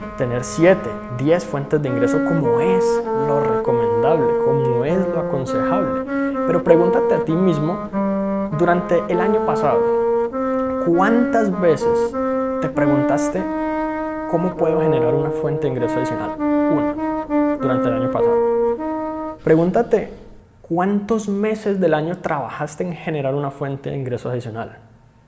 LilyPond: \new Staff \with { instrumentName = "bassoon" } { \time 4/4 \tempo 4 = 99 gis2. cis'4 | ais4 a4 ais2 | f4 c'4 cis'8 c'8 ais4 | gis4 g4 gis4 a4 |
ais4 c'4 cis'4 gis8 ais8 | c'4 d'4 dis'2 | dis2 dis'4 d'4 | dis'8 d'8 c'4 ais4 dis'4 | }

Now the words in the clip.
tener 7, 10 fuentes de ingreso como es lo recomendable, como es lo aconsejable. Pero pregúntate a ti mismo, durante el año pasado, ¿cuántas veces te preguntaste cómo puedo generar una fuente de ingreso adicional? Una, durante el año pasado. Pregúntate cuántos meses del año trabajaste en generar una fuente de ingreso adicional.